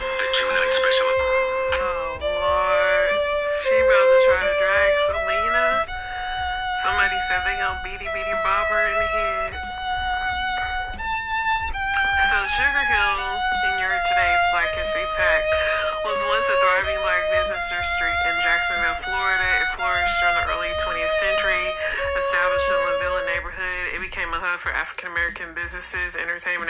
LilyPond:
\new Staff \with { instrumentName = "violin" } { \time 4/4 \tempo 4 = 82 c''2. d''4~ | d''4 c''4 d''4 e''4 | fis''2. e''4~ | e''4 fis''2 a''4 |
g''4 gis''4 fis''4 f''4 | dis''2 cis''4 dis''4 | f''2 fis''4 f''4 | dis''2 cis''2 | }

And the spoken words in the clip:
The two night special. Oh Lord, she about to try to drag Selena. Somebody said they gonna beady beady bop her in the head. So Sugar Hill in your today's Black History Pack, was once a thriving black business district in Jacksonville, Florida. It flourished during the early 20th century. Established in the La Villa neighborhood, it became a hub for African American businesses, entertainment,